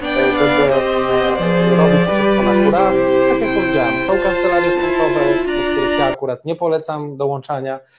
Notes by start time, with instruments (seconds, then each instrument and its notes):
0.00 cello B3, viola D4, violin D5 G5
0.35 violin F5
0.68 cello C4, viola G4, violin C5 D#5
1.35 cello F3, viola G#4, violin D5
2.05 cello G3, viola G4, violin B4
2.40 viola F4
2.74 cello C3, viola E4, violin G4 C5
3.40 violin C5 G5
4.08 cello F4, viola F4, violin A5
4.81 cello E4
5.45 cello D4, violin D5 A#5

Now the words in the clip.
żeby robić wszystko na hura. Tak jak powiedziałem, są kancelarie hurtowe, do których ja akurat nie polecam dołączania,